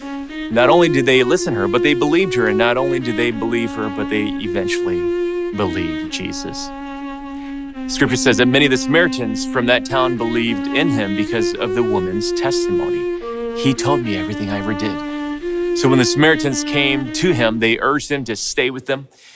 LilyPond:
\new Staff \with { instrumentName = "viola" } { \time 4/4 \tempo 4 = 109 cis'8 dis'8 f'4 fis'8 f'4. | fis'4 f'8 dis'8 cis'2 | f'2 dis'4 cis'4~ | cis'2 c'2~ |
c'2 f'8 dis'8 cis'4 | dis'8 f'8 fis'4 f'2 | ais4 f'8 dis'8 d'2 | f'4. dis'8 d'4 dis'4 | }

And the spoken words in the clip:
Not only did they listen to her, but they believed her. And not only did they believe her, but they eventually believed Jesus. Scripture says that many of the Samaritans from that town believed in him because of the woman's testimony. He told me everything I ever did. So when the Samaritans came to him, they urged him to stay with them.